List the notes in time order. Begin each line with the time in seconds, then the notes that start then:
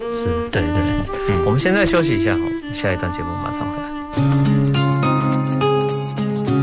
0.00 A#3
0.52 D4
1.06 G4
1.60 E4
2.62 D4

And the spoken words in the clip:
是对对。嗯，我们现在休息一下，好，下一段节目马上回来。